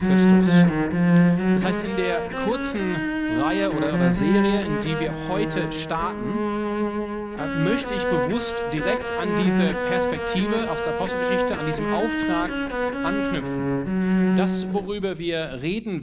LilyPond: \new Staff \with { instrumentName = "cello" } { \time 4/4 \tempo 4 = 130 fis4 f8 dis8 f4 fis8 gis8 | ais4 c'8 cis'8 dis'2 | dis8 f8 g4 gis8 ais8 dis4~ | dis4 gis2. |
cis'4 b4 ais4 b8 ais8 | gis8 fis8 b4 ais8 gis8 ais4 | b4 ais8 gis8 dis'4 cis'8 b8 | cis'4 cis4 fis2 | }